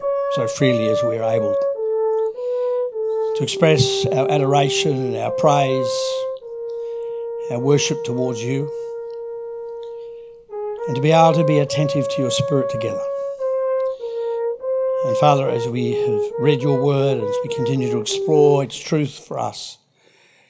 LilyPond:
\new Staff \with { instrumentName = "horn" } { \time 4/4 \tempo 4 = 103 cis''4 d''4 cis''4 a'4 | b'4 a'4 g'2~ | g'4 c''2 ais'4~ | ais'1~ |
ais'2 gis'8 ais'8 c''4 | cis''2. c''4 | ais'4 c''4. ais'8 gis'4 | ais'8 b'8 gis'8 b'8 ais'8 gis'8 g'4 | }